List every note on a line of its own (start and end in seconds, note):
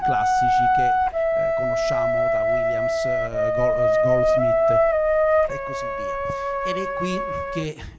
0.00 1.09 F#5
1.12 3.30 E5
3.30 4.38 D#5
4.38 4.92 E5
4.92 5.46 D#5
5.47 7.66 C#5